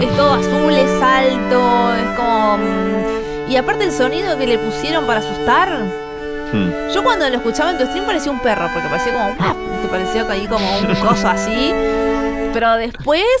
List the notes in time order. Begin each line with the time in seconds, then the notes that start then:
0.00 F#3 D4 A4 D5
1.06 G3 B4 E5
2.15 A3 C#4 A4
3.21 D3 D4 F#5
6.18 D4
6.70 E5
7.24 C#4 F#5
8.29 B3 B4 G5
9.36 A3 F#4 F#5
10.45 G3 B4 E5
11.51 A3 C#4 A4